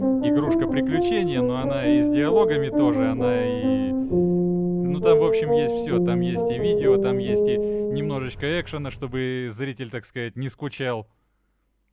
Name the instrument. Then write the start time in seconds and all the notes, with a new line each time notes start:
tuba
0.00 C4
0.21 D4
0.46 E4
0.68 C4
0.91 F4
1.35 B3
1.62 C#4
1.82 D4
2.27 A3
2.72 D4
2.93 C4
3.19 B3
3.62 C4
4.10 F3
5.01 A3
5.46 A#3
5.89 F3
6.35 A#3
6.58 G#3
6.82 G3
7.26 G#3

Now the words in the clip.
игрушка приключения, но она и с диалогами тоже, она и... Ну, там, в общем, есть все. Там есть и видео, там есть и немножечко экшена, чтобы зритель, так сказать, не скучал.